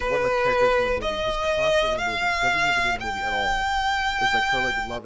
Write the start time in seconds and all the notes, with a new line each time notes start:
0.00 B4
1.01 D#5
1.98 F5
3.00 G5